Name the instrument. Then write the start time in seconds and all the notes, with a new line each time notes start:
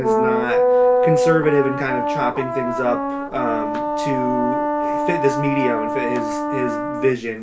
trombone
0.00 A3
0.46 B3
1.44 C#4
1.86 D4
2.38 E4
2.84 C#4
3.34 D4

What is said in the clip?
is not conservative and kind of chopping things up um, to fit this medium and fit his his vision,